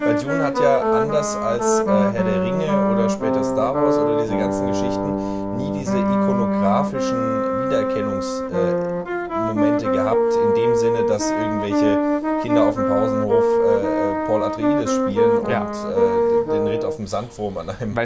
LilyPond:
\new Staff \with { instrumentName = "bassoon" } { \time 4/4 \tempo 4 = 113 d'8 cis'8 b8 a8 gis4 a8 g8 | fis4 g4 c4 d4 | g,2. g4~ | g4 c'2. |
f4 f'8 e'8 d'8 c'8 ais4~ | ais4 dis'4 d'4 dis'8 d'8 | c'4 ais4 dis'4. d'8 | c'8 ais8 gis4 ais4 dis4 | }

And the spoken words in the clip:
weil Dune hat ja anders als äh, Herr der Ringe oder später Star Wars oder diese ganzen Geschichten nie diese ikonografischen Wiedererkennungsmomente äh, Momente gehabt, in dem Sinne, dass irgendwelche Kinder auf dem Pausenhof äh, äh, Paul Atreides spielen Ja. und äh, den Ritt auf dem Sandwurm an einem Weil